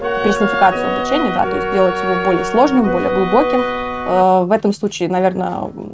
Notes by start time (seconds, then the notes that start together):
0.00 A#3 F#4 C#5 F#5
0.39 F5
0.70 B3 D#5
1.06 B4
1.41 F#3 A#4 C#5
2.82 B3 B4 D#5